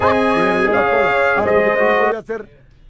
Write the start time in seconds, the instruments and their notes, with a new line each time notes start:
0.00 tuba C4, trombone G#4, horn D#5, trumpet G#5
0.71 tuba C#4, horn C#5, trumpet F5
1.43 tuba G#3, horn C5, trumpet D#5
1.78 trombone F#4